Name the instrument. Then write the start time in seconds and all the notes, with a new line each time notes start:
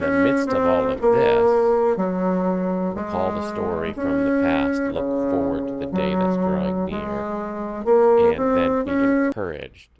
bassoon
0.00 C#4
0.46 C4
1.01 A#3
1.96 F#3
2.95 G#3
3.96 C#4
4.93 C#3
5.92 F#3
6.90 G#3
7.84 A#3
8.36 C4
8.85 C#4